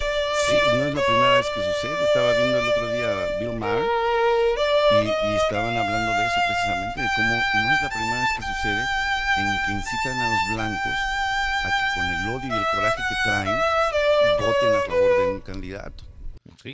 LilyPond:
\new Staff \with { instrumentName = "violin" } { \time 4/4 \tempo 4 = 125 d''2 cis''4 d''4~ | d''2.~ d''8 ais'8~ | ais'4. d''4 dis''4 f''8~ | f''2~ f''8 g''4.~ |
g''8 a''4 g''2~ g''8~ | g''8 a''4. g''2~ | g''2 e''4 fis''4 | e''4 d''4 cis''4 b'4 | }